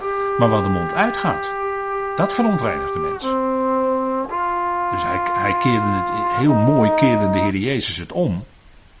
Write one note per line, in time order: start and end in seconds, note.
0.00 3.21 G4
3.21 4.28 C4
4.30 6.44 F4
6.44 7.51 D#4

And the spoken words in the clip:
Maar wat de mond uitgaat. Dat verontreinigt de mens. Dus hij, hij keerde het heel mooi, keerde de Heer Jezus het om.